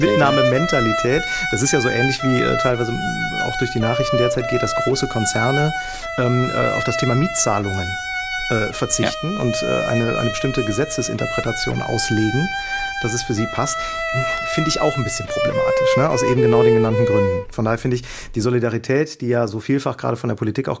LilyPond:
\new Staff \with { instrumentName = "violin" } { \time 4/4 \tempo 4 = 110 c''8 d''8 e''4 fis''4 g''4 | e''4 fis''2 d''4 | e''4 fis''2 e''4~ | e''2 fis''2 |
dis''1~ | dis''8 e''8 fis''8 g''2~ g''8~ | g''8 e''2.~ e''8 | d''8 c''4 b'8 a'4 b'4 | }